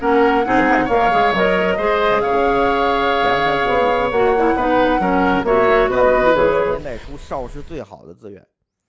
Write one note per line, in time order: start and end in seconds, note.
0.00 0.45 A#3
0.00 0.44 C#4
0.00 0.45 A#4
0.00 0.88 F#5
0.44 0.88 C4
0.44 0.88 D#4
0.44 0.84 G#4
0.84 1.10 A#3
0.84 1.73 C#5
0.84 1.32 F5
0.91 1.11 A#4
1.11 1.33 G#3
1.11 1.33 G#4
1.33 1.78 F#3
1.33 1.79 A#4
1.33 2.20 D#5
1.77 2.22 G#3
1.77 4.12 G#4
1.77 2.21 C5
2.20 3.67 C#3
2.20 4.56 C#5
2.20 4.09 F5
3.67 4.11 B3
4.11 4.54 A#3
4.11 4.35 F#4
4.11 5.44 F#5
4.36 4.58 E4
4.54 4.99 B3
4.54 4.99 D#4
4.54 5.00 B4
4.99 5.43 F#3
4.99 5.44 C#4
4.99 5.45 A#4
5.43 5.87 A#3
5.43 6.34 F#4
5.43 5.90 C#5
5.43 5.89 E5
5.90 6.34 B3
5.90 6.79 B4
5.90 6.35 D#5
6.34 6.79 E3
6.34 6.78 G#4
6.34 6.79 C#5